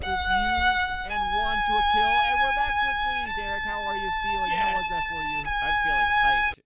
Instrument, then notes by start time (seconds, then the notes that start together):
violin
0.02 F#5
1.09 G#5
3.26 A5
5.44 G#5